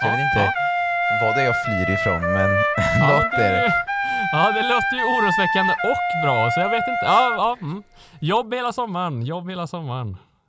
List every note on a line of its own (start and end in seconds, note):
0.00 0.55 G5
0.55 1.64 F5
1.64 2.19 E5
2.21 2.74 D5
2.74 3.29 E5
3.30 3.85 F5
3.86 4.96 G5
4.96 5.78 A5
5.78 7.43 F5